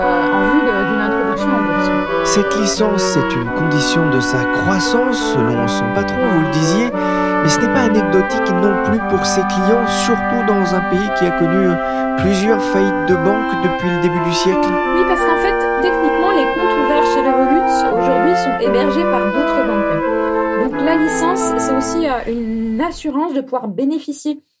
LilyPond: <<
  \new Staff \with { instrumentName = "flute" } { \time 4/4 \tempo 4 = 87 b'4. cis''8 d''4 cis''8 d''16 e''16 | cis''4 b'2.~ | b'4 cis''4 d''4 b'4 | c''4 d''2. |
e''2 g''2 | a''2 g''2 | a''4 g''4 f''4 d''4 | e''8 d''8 c''4 b'8 a'4. | }
  \new Staff \with { instrumentName = "oboe" } { \time 4/4 fis'2 b'2 | ais'4 fis'2. | g'2 a'4. g'8~ | g'8 fis'8 g'2.~ |
g'2. c''4~ | c''4 d''2 c''4~ | c''4. ais'8 a'4 b'4~ | b'4. a'8 gis'4 e'4 | }
  \new Staff \with { instrumentName = "clarinet" } { \time 4/4 d'4 cis'4 d'4 g'4 | fis'8 e'8 d'2.~ | d'4 e'4 d'2 | c'4 b2. |
c'2 d'4 e'4 | f'2. e'4 | f'4. e'8 f'8 a'8 g'8 f'8 | e'2 d'8 c'4. | }
  \new Staff \with { instrumentName = "bassoon" } { \time 4/4 b4. a8 g8 fis8 e8 cis8 | fis4 b,2 b8 a8 | g4 fis8 e8 fis4 g4 | a4 g2. |
c'2 b4 c'4 | f'8 e'8 d'8 c'8 ais2 | a8 ais8 c'4 f4 g4 | gis4 a4 e4 a,4 | }
>>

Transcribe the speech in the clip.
en vue d'une introduction en bourse. Cette licence, c'est une condition de sa croissance, selon son patron, vous le disiez, mais ce n'est pas anecdotique non plus pour ses clients, surtout dans un pays qui a connu euh, plusieurs faillites de banques depuis le début du siècle. Oui, parce qu'en fait, techniquement, les comptes ouverts chez Revolut aujourd'hui sont hébergés par d'autres banques. Donc la licence, c'est aussi euh, une assurance de pouvoir bénéficier